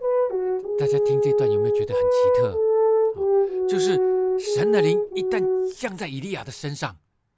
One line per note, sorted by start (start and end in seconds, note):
0.00 0.30 B4
0.30 0.62 F#4
0.63 1.89 G#4
1.89 2.51 B4
2.51 3.15 A4
3.16 3.48 G4
3.48 4.43 F#4
4.43 5.07 G#4
5.11 5.74 F#4